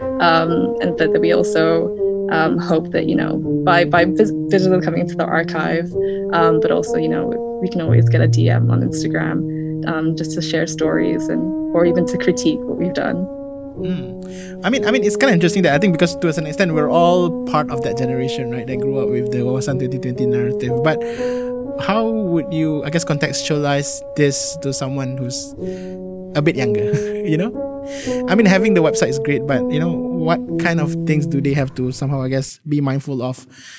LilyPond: \new Staff \with { instrumentName = "tuba" } { \time 4/4 \tempo 4 = 61 c'8 ais8 gis4 g8 f8 dis8 d8 | dis4 f4 g8 a8 ais4 | ais,4 dis2 dis'4 | b4 cis'4 fis4 gis4 |
cis'4 b4 ais4 gis4 | fis8 gis8 ais8 b8 cis'2~ | cis'2 fis4 gis4 | cis'8 b8 a4 b4 e4 | }